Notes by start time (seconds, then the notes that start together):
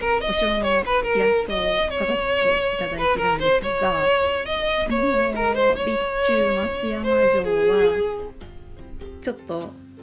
0.00 A#4
0.21 D#5
0.62 C#5
0.85 B4
1.03 A#4
1.49 D#5
1.90 C#5
2.97 B4
3.17 A#4
3.39 C5
3.62 C#5
4.45 D#5
4.90 C#5
5.35 A#4
5.54 C5
5.75 C#5
7.03 C5
7.44 G#4